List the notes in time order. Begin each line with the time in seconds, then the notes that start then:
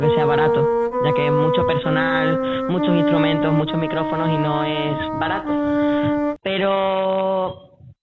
0.00 A#3
0.90 B3
1.82 C4
2.76 D4
3.65 D#4
5.44 D4